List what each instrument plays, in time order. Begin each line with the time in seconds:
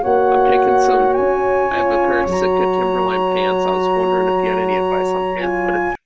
0.00 tuba A#3, horn F#4, saxophone C#5, flute F#5
1.13 tuba C#4, flute G#5
1.71 horn F4
2.26 tuba F#3, horn F#4, flute A#5
5.38 horn F4, flute G#5